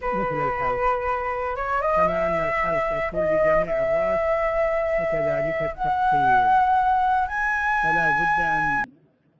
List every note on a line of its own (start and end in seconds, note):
0.01 1.56 B4
1.56 1.81 C#5
1.81 2.07 D#5
2.07 3.12 E5
3.13 3.65 D#5
3.66 5.74 E5
5.74 7.28 F#5
7.28 8.84 G#5